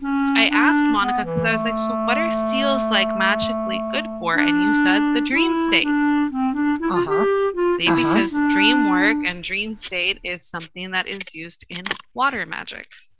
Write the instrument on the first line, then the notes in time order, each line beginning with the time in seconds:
clarinet
0.00 C#4
0.48 D4
1.00 B3
1.23 E3
1.47 A3
4.33 D4
5.31 E4
5.81 D4
6.30 C4
6.53 D4
6.79 E4
6.92 F4
7.07 G4
7.53 F4
7.83 E4
8.29 D4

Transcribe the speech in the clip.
I asked Monica because I was like, so what are seals like magically good for? And you said the dream state. Uh-huh. See, Uh-huh. because dream work and dream state is something that is used in water magic.